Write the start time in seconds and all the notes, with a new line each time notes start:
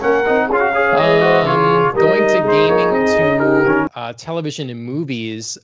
0.00 A#3 C#4 A#4 F#5
0.25 C4 D#4
0.47 C#4 F4 G#4
0.53 F5
0.60 F#4
0.72 G#4 C#5
0.98 G#3 D#5
1.20 F#4 C5
1.42 C#3 F4 G#4 C#5
1.93 G3 D#4 A#4 D#5
2.42 G#3 G#4 C5
2.67 A#3 C#5
2.90 C4 D#5
3.19 C#4
3.37 D#4 G4 A#4
3.65 D#3 C#4